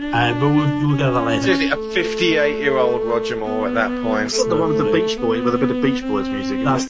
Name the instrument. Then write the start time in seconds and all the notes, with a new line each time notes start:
viola
0.00 D4
0.89 C#4
1.72 A3
3.44 B3
4.32 A3
5.17 B3
6.01 C4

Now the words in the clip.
Uh, but we'll we'll get to that later. Seriously, a 58 year old Roger Moore at that point. It's not the one with the Beach Boys with a bit of Beach Boys music. That's it?